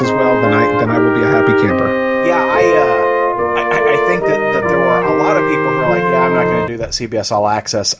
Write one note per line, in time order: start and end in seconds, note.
0.00 0.42 C4
0.00 0.44 D#4
0.00 0.84 G#4
0.00 0.86 C5
0.43 0.85 D4
0.43 0.85 F4
0.86 1.67 D#4
0.86 1.68 G4
0.86 2.52 G4
0.86 1.68 A#4
1.67 2.50 C4
1.67 3.34 C5
1.67 3.34 D#5
2.52 3.36 A3
2.52 4.19 F4
3.35 3.78 A#3
3.35 5.85 A#4
3.35 4.21 D5
3.78 4.19 A3
4.19 4.61 G3
4.19 4.60 D#4
4.19 4.61 D#5
4.61 5.03 F3
4.61 5.03 F4
4.61 5.02 D5
5.02 5.84 D#3
5.02 5.87 G4
5.02 6.68 C5
5.84 6.68 F3
5.84 6.28 F4
5.84 6.68 A4
6.28 6.68 D#4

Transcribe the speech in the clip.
as well, then I then I will be a happy camper. Yeah, I uh, I, I think that, that there were a lot of people who are like, yeah, I'm not going to do that CBS All Access.